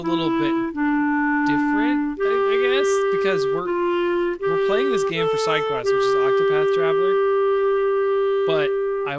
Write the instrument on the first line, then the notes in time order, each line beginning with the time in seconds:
clarinet
0.00 E4
0.72 D4
2.17 G4
3.63 F4
4.39 G4
5.14 A4
5.83 G4